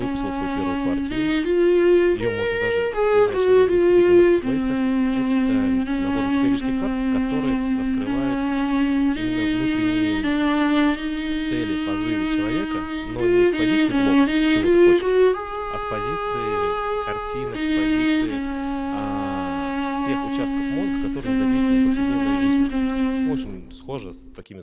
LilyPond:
\new Staff \with { instrumentName = "viola" } { \time 4/4 \tempo 4 = 82 cis'4. dis'8 f'4 ais'4 | gis'8 fis'8 f'4 c'2 | cis'4 c'2 cis'4~ | cis'8 dis'4. d'4 dis'4~ |
dis'2 f'8 dis'8 cis'8 dis'8 | f'8 fis'8 gis'2. | dis'4 cis'2.~ | cis'4 c'4 cis'4 c'4 | }